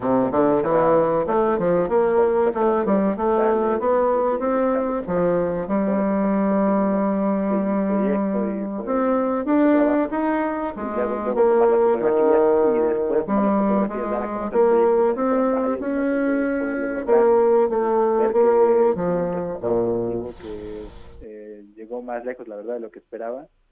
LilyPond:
\new Staff \with { instrumentName = "bassoon" } { \time 4/4 \tempo 4 = 95 c8 d8 e4 a8 f8 ais4 | a8 g8 a4 b4 c'4 | f4 g2.~ | g2 c'4 d'4 |
dis'4 gis4 ais4 dis4~ | dis4 g4 gis4 ais4 | c'4 cis'2 ais4 | a4 ais4 f4 ais,4 | }